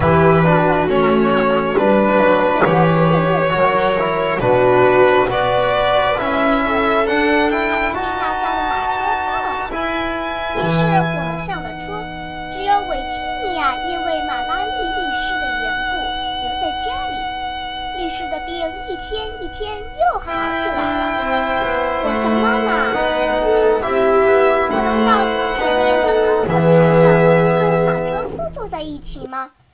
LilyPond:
<<
  \new Staff \with { instrumentName = "violin" } { \time 4/4 \tempo 4 = 68 b'4 cis''4 b'4 cis''4~ | cis''4 b'4 d''4 e''4 | fis''8 g''8 a''2 gis''4~ | gis''4 fis''2.~ |
fis''1~ | fis''2. g''4~ | g''4 fis''2 e''4 | fis''2 e''2 | }
  \new Staff \with { instrumentName = "viola" } { \time 4/4 g'8 fis'4. b'2 | ais'4 fis'4 b'4. a'8~ | a'4 b'2.~ | b'1~ |
b'1~ | b'1 | c''2 b'8 a'8 g'4 | c''4 b'8 a'8 gis'2 | }
  \new Staff \with { instrumentName = "trombone" } { \time 4/4 e'8 d'8 cis'4 d'4 g'4 | fis'8 e'8 d'4 fis'4 e'4 | d'8 e'8 fis'2 e'4~ | e'4 dis'2.~ |
dis'1~ | dis'2. e'4~ | e'2 dis'4 e'4~ | e'4 dis'4 b2 | }
  \new Staff \with { instrumentName = "double bass" } { \time 4/4 e4 a4 g8 fis8 e4 | fis4 b,4 b4 cis'4 | d'4 dis'2 e'4 | e4 b2.~ |
b1~ | b2. e'8 d'8 | c'8 b8 a4 b4 c'8 b8 | a4 b4 e2 | }
>>